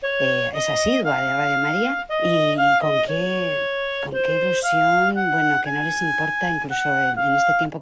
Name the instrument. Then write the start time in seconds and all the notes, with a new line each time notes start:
clarinet
0.02 C#5
0.52 D#5
1.03 F5
2.08 D#5
2.57 F5
2.81 D#5
3.07 C#5
4.12 C5
4.62 F5
5.14 F#5
5.64 G#5
6.69 F#5
7.15 F5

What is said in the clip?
eh, es asidua de Radio María. Y con qué con qué ilusión, bueno, que no les importa incluso en este tiempo